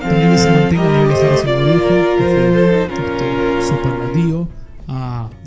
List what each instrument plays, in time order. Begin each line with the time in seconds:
0.00 cello F3, viola C4, violin A4 F5
0.73 cello G3, viola G4, violin A#4 D#5
1.08 cello A3, violin C5
1.44 cello A#3, viola F4, violin D5
1.82 violin A#4
2.19 cello F3, violin C5
2.53 violin A4
2.70 viola D#4
2.85 cello A#2, viola C#4, violin F4 A#4